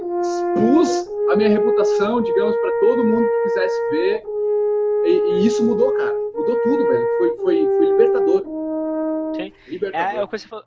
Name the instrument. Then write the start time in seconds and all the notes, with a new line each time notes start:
horn
0.00 F4
1.06 G#4
2.12 A#4
4.23 G#4
6.33 A#4
7.38 G4
8.44 D#4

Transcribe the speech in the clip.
expus a minha reputação, digamos, para todo mundo que quisesse ver. E, e, isso mudou, cara. Mudou tudo, velho. Foi, foi, foi libertador. Sim. Libertador. É, é o que você falou.